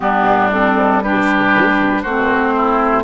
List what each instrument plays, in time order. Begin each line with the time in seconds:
0.00 bassoon G3, clarinet B3, oboe D4, flute G4
0.51 clarinet C4, flute A4
1.02 clarinet D4, oboe G4, flute B4
2.01 bassoon A3, clarinet C4, oboe F#4, flute C5
2.56 oboe E4